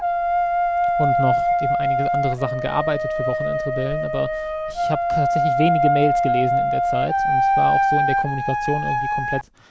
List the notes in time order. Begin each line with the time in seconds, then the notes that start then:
0.00 F5
2.37 D#5
4.72 F5
7.06 G5
8.23 G#5